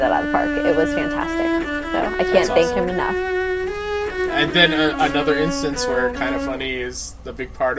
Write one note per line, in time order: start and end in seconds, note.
0.00 1.21 D4
1.21 1.62 E4
1.64 1.83 D4
1.83 2.03 E4
2.05 2.46 F#4
2.47 2.88 B3
2.89 3.68 F#4
3.68 4.09 G#4
4.10 4.29 F#4
4.29 4.49 E4
4.51 4.91 D#4
4.91 5.73 C#4
5.75 6.14 B3
6.14 6.55 C#4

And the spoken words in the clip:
it out of the park. It was fantastic. So I can't That's thank him enough. And then uh, another instance where kind of funny is the big part